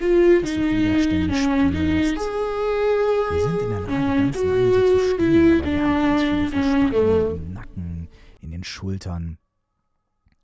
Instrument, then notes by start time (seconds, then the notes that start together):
viola
0.00 F4
0.43 D#4
1.29 C#4
1.73 D#4
2.16 G#4
3.87 C#4
4.34 F#4
5.18 E4
5.64 D4
6.52 C#4
6.92 A3